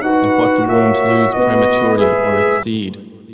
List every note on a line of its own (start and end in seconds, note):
0.00 0.65 D#4
0.00 1.96 F#4
0.00 0.68 B4
0.00 0.67 F#5
0.67 1.32 A#3
0.67 1.35 C#5
0.67 1.32 E5
1.32 1.98 B3
1.32 2.63 B4
1.32 1.98 D#5
1.96 2.63 G#3
1.96 2.61 G#4
1.96 2.63 E5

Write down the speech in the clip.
and what the wombs lose prematurely or exceed